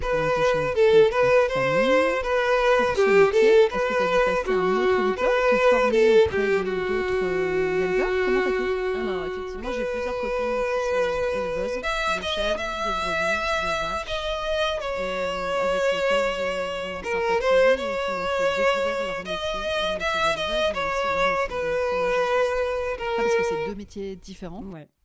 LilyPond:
\new Staff \with { instrumentName = "violin" } { \time 4/4 \tempo 4 = 81 b'4 a'8 b'8 c''4 b'4 | g'8 a'8 b'4 fis'4 b'4 | a'8 g'8 fis'2.~ | fis'4 b'2. |
e''8 dis''8 e''2 dis''4 | cis''2. ais'8 c''8 | cis''2 dis''4 e''8 dis''8 | cis''4 b'2 ais'4 | }